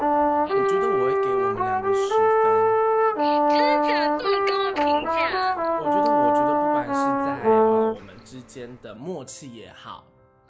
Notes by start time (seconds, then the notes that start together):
0.00 D4
0.49 G4
1.57 F#4
1.83 G4
2.09 A4
3.15 D4
4.23 G4
4.75 D4
5.04 E4
5.31 F#4
5.57 E4
5.83 D4
6.85 C#4
7.42 A3